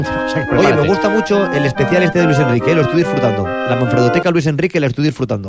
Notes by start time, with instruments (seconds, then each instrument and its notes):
0.00 bassoon C4, saxophone D#4, clarinet C5 G#5
0.44 bassoon D4, saxophone F4, clarinet A#4
0.87 bassoon D#4, saxophone D#4, clarinet G5
1.29 bassoon F3, saxophone C4, clarinet C5 G#5
1.52 clarinet D5
1.73 bassoon G3, saxophone A#3, clarinet D#5 G5
1.92 clarinet D5
2.13 bassoon A3, saxophone C4, clarinet C5 F5
2.34 bassoon B3, saxophone D4
2.57 bassoon C4, saxophone D#4, clarinet G4 D#5
2.76 saxophone F4, clarinet C5
2.99 bassoon G3, saxophone G4, clarinet B4 D5
3.42 bassoon C4, clarinet C5 D#5
3.83 bassoon D4, saxophone F4, clarinet F5
4.03 bassoon D3, clarinet B4